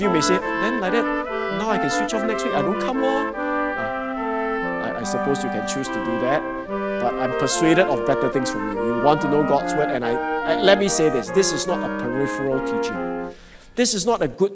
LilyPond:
<<
  \new Staff \with { instrumentName = "flute" } { \time 4/4 \tempo 4 = 144 a'8 b'8 c''4 d''4 e''4 | f''4 e''4 d''4 c''4 | d''4 e''2 d''4~ | d''2 c''2 |
d''4 dis''4 f''4 d''4 | c''4 d''4 dis''4 f''4 | g''4 f''4 dis''4 cis''4~ | cis''4 c''4 ais'4 gis'4 | }
  \new Staff \with { instrumentName = "oboe" } { \time 4/4 e'4 a'4 g'8 a'8 b'4 | a'4 g'8 c''4 b'8 a'4 | g'2 a'2 | g'1 |
b'4 c''2 ais'4 | g'8 a'8 ais'2 gis'4 | ais'4. gis'8 g'4 gis'4 | ais'4 gis'4 f'2 | }
  \new Staff \with { instrumentName = "clarinet" } { \time 4/4 c'8 d'8 e'4 d'4 g'4 | c'8 d'8 e'16 f'16 g'4 f'8 e'4 | d'4 c'2. | b2 e'2 |
g'2 f'2 | dis'4 f'4 ais8 c'8 d'4 | dis'4 d'4 ais4 f'4 | dis'2 cis'4 c'4 | }
  \new Staff \with { instrumentName = "bassoon" } { \time 4/4 a,4 a4 b4 a8 g8 | a8 b8 c'4 g4 a4 | b4 c'4 a4 f4 | g2 c2 |
g4 c'8 ais8 a4 ais4 | c'4 ais8 gis8 g4 f4 | dis4 ais,4 dis4 f4 | g4 gis4 ais4 f4 | }
>>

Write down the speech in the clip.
you may say, then like that, now I can switch off next week. I don't come, law. Uh, I, I suppose you can choose to do that but I'm persuaded of better things from you. You want to know God's word, and I, I, let me say this: this is not a peripheral teaching. This is not a good